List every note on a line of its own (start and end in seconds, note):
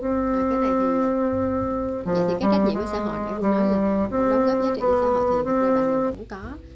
0.00 2.05 C4
2.05 2.39 F3
2.41 2.72 G3
2.72 3.41 G#3
3.41 4.09 G3
4.10 4.78 C4
4.79 5.44 B3
5.44 6.12 C4